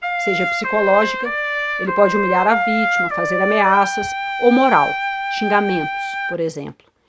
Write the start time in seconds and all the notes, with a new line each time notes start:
0.02 F5
0.64 C5
1.25 D5
1.87 C5
2.49 F5
3.10 D5
3.72 G5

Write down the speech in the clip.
seja psicológica, ele pode humilhar a vítima, fazer ameaças, ou moral, xingamentos, por exemplo,